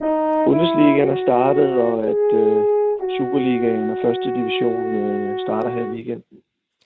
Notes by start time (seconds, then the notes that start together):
0.00 D#4
0.50 E4
0.99 F#4
2.02 G#4
3.00 F#4